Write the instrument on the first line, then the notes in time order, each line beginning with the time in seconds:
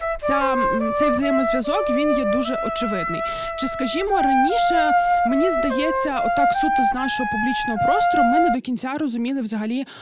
flute
0.00 E5
0.22 D5
0.40 C5
0.79 D5
1.21 E5
1.63 D5
2.43 E5
4.08 G5
4.48 F5
5.28 E5
5.69 C5
6.13 F5
6.53 G5
6.96 G#5
7.75 F5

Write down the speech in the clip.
ця, цей взаємозв'язок він є дуже очевидний. Чи скажімо, раніше мені здається, отак суто з нашого публічного простору, ми не до кінця розуміли взагалі